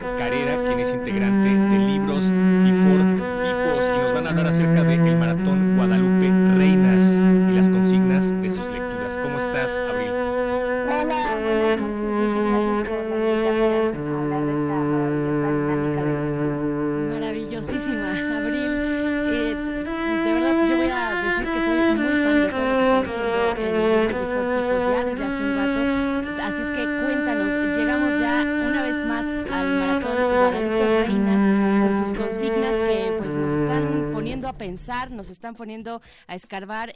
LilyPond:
\new Staff \with { instrumentName = "cello" } { \time 4/4 \tempo 4 = 56 b4 g4 fis4 b4 | e4 fis2. | b2~ b8 a8 gis4 | a4 d2.~ |
d8 d'2 e'4 f'8 | e'8 d'8 c'8 ais8 a8 b4 cis'8~ | cis'8 d'2. cis'8 | b8 a8 g4 a4 d4 | }